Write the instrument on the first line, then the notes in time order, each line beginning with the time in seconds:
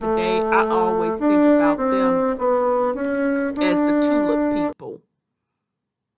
bassoon
0.01 A3
1.19 D4
1.76 C4
2.38 B3
2.94 C#4
3.55 D4